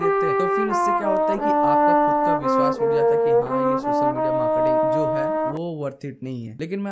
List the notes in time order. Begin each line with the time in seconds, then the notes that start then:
0.00 G4
0.70 F4
1.02 D#4
1.38 D4
2.41 C4
2.76 A#3
3.47 C4
3.82 D4
4.14 D#4